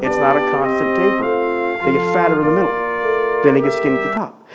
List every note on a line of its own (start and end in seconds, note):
0.00 0.60 D4
0.00 1.19 G4
0.00 0.62 D5
0.07 0.63 B3
0.60 1.79 C4
0.60 1.22 C4
0.60 1.22 D#5
1.20 1.81 A3
1.20 1.80 F4
1.20 2.41 F5
1.80 2.41 F3
1.80 3.57 F4
1.80 2.39 A4
2.42 3.01 A#3
2.42 4.17 A#4
2.42 3.60 D5
3.01 3.89 A3
3.57 4.17 G4
3.57 4.17 E5
3.89 4.17 G3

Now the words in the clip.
It's not a constant taper. They get fatter in the middle. Then they get skinny at the top.